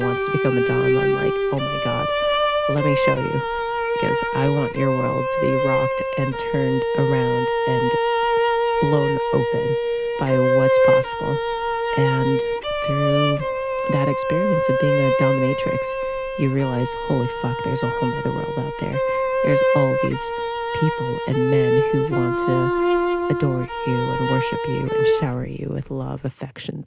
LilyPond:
\new Staff \with { instrumentName = "violin" } { \time 4/4 \tempo 4 = 76 g'2 d''4. c''8 | ais'2 c''2 | ais'1~ | ais'4 c''4 ais'2 |
d''4 c''2.~ | c''4 ais'2. | c''4. ais'4. a'4 | f'2 ais'4. a'8 | }